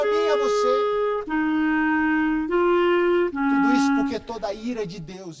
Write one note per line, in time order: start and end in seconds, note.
0.00 1.23 G#4
1.27 2.48 D#4
2.48 3.30 F4
3.31 4.13 C#4